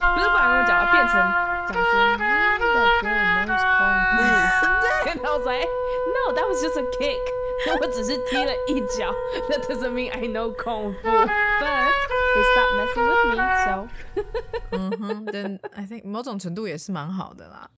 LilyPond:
\new Staff \with { instrumentName = "oboe" } { \time 4/4 \tempo 4 = 139 f'1 | ais'4 gis'4 ais'4 gis'4 | fis'1 | b'1~ |
b'1~ | b'1~ | b'4. a'8 gis'4 cis''4 | b'2 ais'4 fis'4 | }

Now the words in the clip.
不是不敢跟我讲话，变成 讲说，Man, that girl knows kung fu。对，然后我说，No, that was just a kick。我只是踢了一脚，That doesn't mean I know kung fu。But they stop messing with me. So，嗯哼，then I think 某种程度也是蛮好的啦。